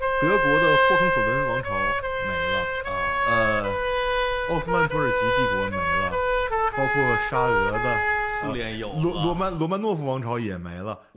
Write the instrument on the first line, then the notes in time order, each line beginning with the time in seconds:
oboe
0.00 C5
1.63 C#5
2.02 C5
2.83 C#5
3.62 B4
4.67 A#4
4.89 B4
5.71 C#5
6.11 B4
6.50 A4
6.72 G#4
7.32 A#4
7.72 G#4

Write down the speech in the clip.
德国的霍亨索伦王朝没了，啊，呃，奥斯曼土耳其帝国没了，包括沙俄的。苏联有呃罗罗曼罗曼诺夫王朝也没了，